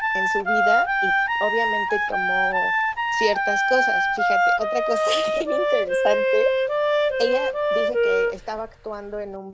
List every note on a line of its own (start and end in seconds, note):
0.00 0.42 A5
0.45 0.85 F5
0.85 1.27 G5
1.27 1.89 A#5
1.89 2.09 G#5
2.10 2.52 G5
2.52 2.93 A5
2.95 3.34 A#5
3.34 4.17 G5
4.17 4.59 F5
4.59 5.42 D#5
5.45 5.86 D5
5.87 6.68 C5
6.68 7.10 D5
7.10 7.52 C5
7.52 7.91 D5
7.91 8.33 A#4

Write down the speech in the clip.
en su vida y obviamente tomó ciertas cosas. Fíjate, otra cosa bien interesante, ella dice que estaba actuando en un